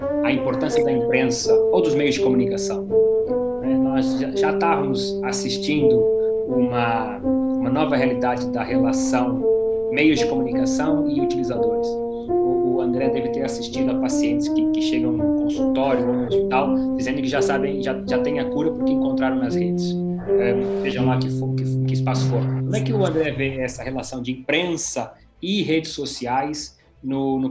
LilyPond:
\new Staff \with { instrumentName = "tuba" } { \time 4/4 \tempo 4 = 83 d'8 c'8 ais4 a4 g4 | a8 b8 c'4 g2 | a4 b4 c'4 b4 | c'4 a4 ais8 c'8 d'8 f'8 |
ais4 f'4 ais4 c'8 d'8 | dis'4 d'8 c'8 b8 g8 c'4 | g4 b4 c'4 f4 | g4 c2. | }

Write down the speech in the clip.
a importância da imprensa ou dos meios de comunicação. É, nós já, estávamos assistindo uma uma nova realidade da relação meios de comunicação e utilizadores. O, o André deve ter assistido a pacientes que, que, chegam no consultório ou no hospital dizendo que já sabem, já, já têm a cura porque encontraram nas redes. É, lá que, for, que, que espaço for. Como é que o André vê essa relação de imprensa e redes sociais no, no